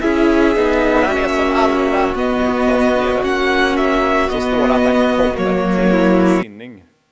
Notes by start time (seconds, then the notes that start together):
0.00 C#4 E4 G#4 E5
0.55 B3 D#4
1.07 A#3 C#4 F#4
2.14 B3 D#5
3.22 A#3 C#4 F#5
3.76 E5
4.29 B3 D#5
5.34 F#3 A#3 C#5
5.91 E4